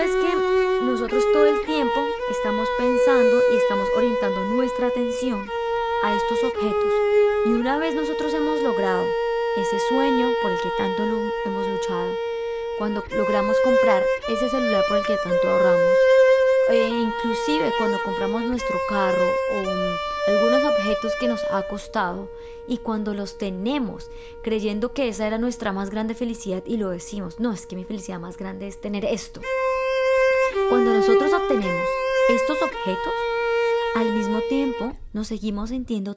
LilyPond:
\new Staff \with { instrumentName = "violin" } { \time 4/4 \tempo 4 = 55 fis'4 gis'8 ais'8 b'2~ | b'4 ais'4 gis'4 ais'4~ | ais'1 | c''4 d''4 c''4. ais'8~ |
ais'4 c''4 d''2 | ais'1~ | ais'2. c''4 | g'4 c''4 ais'2 | }